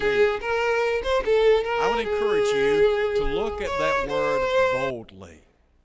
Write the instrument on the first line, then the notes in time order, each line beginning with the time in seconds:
violin
0.00 G#4
0.40 A#4
1.03 C5
1.25 A4
1.63 A#4
2.04 G#4
3.65 C#5
4.09 C5